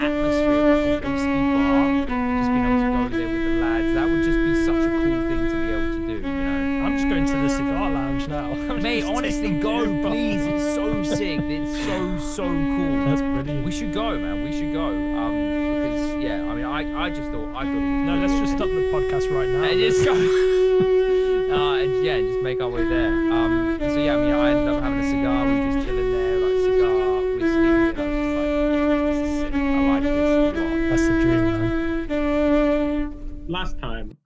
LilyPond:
\new Staff \with { instrumentName = "viola" } { \time 4/4 \tempo 4 = 58 d'4 cis'4 b4 e'4~ | e'2 cis'2 | d'1 | cis'4 d'2.~ |
d'4 cis'4 fis'2~ | fis'2 e'4 d'4 | cis'4 fis'4. e'8 d'4~ | d'8 cis'8 d'8 e'4. d'4 | }